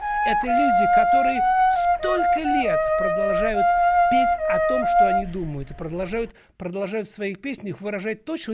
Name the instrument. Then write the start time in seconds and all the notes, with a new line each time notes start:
flute
0.00 G#5
0.46 F5
1.33 F#5
1.75 F5
1.99 D#5
2.17 F5
2.42 F#5
2.62 D#5
3.52 F5
4.38 D#5
4.81 F5